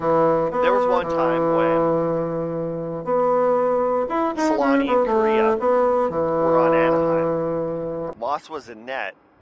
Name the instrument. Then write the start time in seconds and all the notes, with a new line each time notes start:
bassoon
0.00 E3
0.50 B3
1.01 E3
3.04 B3
4.08 E4
4.36 D#4
4.59 C#4
4.87 B3
5.06 A3
5.59 B3
6.09 E3